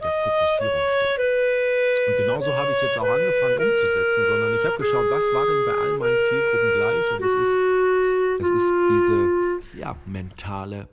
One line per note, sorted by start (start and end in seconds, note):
0.00 0.59 D#5
0.59 1.17 C#5
1.17 2.37 B4
2.39 2.99 C#5
3.01 3.58 B4
3.58 4.78 A#4
4.79 5.99 G#4
5.99 7.19 A#4
7.19 8.39 F#4
8.39 9.59 F4